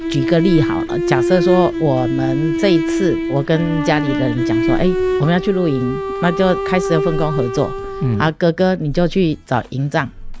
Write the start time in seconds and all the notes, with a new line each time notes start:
0.00 E4
0.88 F4
1.72 E4
3.52 D4
4.36 E4
4.81 F#4
5.23 G4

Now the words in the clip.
举个例好了，假设说我们这一次，我跟家里的人讲说，哎，我们要去露营，那就开始要分工合作。嗯，啊，哥哥你就去找营帐，